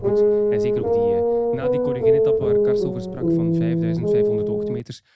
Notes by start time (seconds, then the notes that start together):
0.02 G#3
0.82 A#3
1.61 B3
2.00 A3
2.40 G#3
2.79 F#3
3.21 E3
4.01 G#3